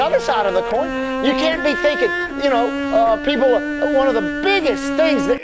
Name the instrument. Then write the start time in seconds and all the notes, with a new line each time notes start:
cello
0.00 A#3
0.75 C4
1.55 F4
2.29 C#4
3.09 D4
4.62 C#4